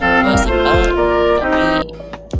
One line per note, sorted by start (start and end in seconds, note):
0.00 0.23 F3
0.00 0.47 C4
0.00 0.24 A4
0.00 0.46 F5
0.23 0.43 G3
0.23 0.46 A#4
0.43 0.90 A3
0.43 1.40 F4
0.43 0.93 C5
0.43 0.96 C5
0.95 1.41 A#3
0.95 1.39 A#4
0.95 1.41 D5
1.39 1.82 C4
1.39 1.82 D#4
1.39 1.82 G4
1.39 1.82 D#5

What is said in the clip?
Gua simple tapi